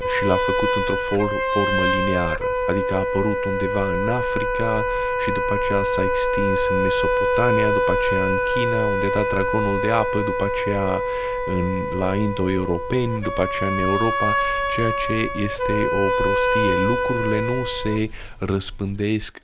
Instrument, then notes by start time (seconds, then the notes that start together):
oboe
0.00 B4
1.18 C5
2.39 B4
13.21 C#5
15.58 B4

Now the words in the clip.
și l-a făcut într-o for- formă lineară, adică a apărut undeva în Africa și după aceea s-a extins în Mesopotamia, după aceea în China, unde a dat dragonul de apă, după aceea în, la indo-europeni, după aceea în Europa, ceea ce este o prostie. Lucrurile nu se răspândesc,